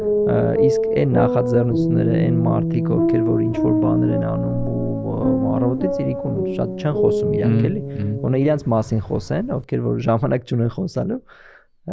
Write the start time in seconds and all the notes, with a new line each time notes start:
0.00 G#3
0.53 A3
1.12 B3
1.70 E3
2.96 E4
3.53 D#4
4.07 C#4
5.22 C4
5.80 C#4
6.34 F#3
6.93 G#3
7.47 C#3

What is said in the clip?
իսկ այն նախաձեռնությունները, այն մարդիկ, ովքեր որ ինչ որ բաներ են անում ու առավոտից իրիկուն շատ չեն խոսում իրանք էլի, գոնե իրանց մասին խոսեն, ովքեր որ ժամանակ չունեն խոսալու,